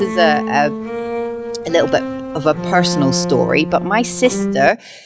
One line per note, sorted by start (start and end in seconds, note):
0.00 0.85 A3
0.85 1.68 A#3
1.68 2.54 C4
2.54 4.25 F3
4.29 4.68 G3